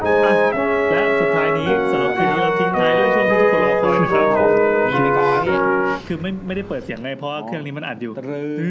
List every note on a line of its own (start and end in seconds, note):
0.00 0.53 G#3
0.00 0.55 D#4
0.00 0.53 C5
0.00 0.51 G#5
0.51 1.62 C#4
0.51 2.16 C#4
0.51 1.62 G#4
0.51 1.60 E5
1.63 2.19 A#3
1.63 2.17 F#4
1.63 2.73 F#5
2.16 2.74 F#3
2.16 3.25 F#4
2.22 2.72 A#4
2.72 3.00 B3
2.72 4.08 B4
2.72 3.82 D#5
3.00 3.27 A#3
3.28 3.56 G#3
3.28 4.10 G#4
3.56 3.82 F#3
3.82 4.07 F3
3.82 4.35 C#5
4.07 4.34 G3
4.07 4.92 D#4
4.07 4.90 A#4
4.35 4.89 G#3
4.35 5.44 B4
4.89 5.44 C#3
4.89 5.46 F4
4.89 5.42 G#4
5.42 6.00 F#3
5.42 6.02 C#4
5.42 5.97 F#4
5.42 6.01 A#4